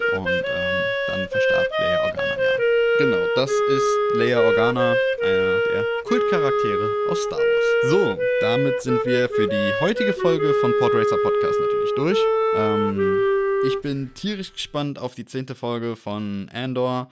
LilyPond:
\new Staff \with { instrumentName = "clarinet" } { \time 4/4 \tempo 4 = 139 ais'8 c''8 cis''2 c''4 | dis''4 cis''8 c''8 ais'2 | gis'2 ais'4 c''4 | ais'2 gis'2~ |
gis'4 ais'2 b'4~ | b'8 a'8 b'8 gis'8 cis''4 b'8 fis'8 | gis'1 | a'2 g'2 | }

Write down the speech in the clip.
Und ähm, dann verstarb Leia Organa, ja. Genau, das ist Leia Organa, einer der Kultcharaktere aus Star Wars. So, damit sind wir für die heutige Folge von Podracer Podcast natürlich durch. Ähm, ich bin tierisch gespannt auf die zehnte Folge von Andor.